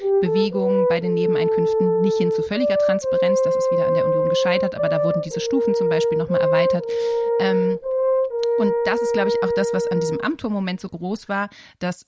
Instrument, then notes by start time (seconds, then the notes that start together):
horn
0.00 G4
0.24 A4
0.51 B4
1.00 A4
2.52 D5
3.02 C5
4.75 D5
5.30 A#4
6.28 C5
6.78 A#4
7.82 C5
8.30 A#4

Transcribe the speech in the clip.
Bewegungen bei den Nebeneinkünften nicht hin zu völliger Transparenz. Das ist wieder an der Union gescheitert, aber da wurden diese Stufen zum Beispiel nochmal erweitert. Ähm, und das ist, glaube ich, auch das, was an diesem Amtor-Moment so groß war, dass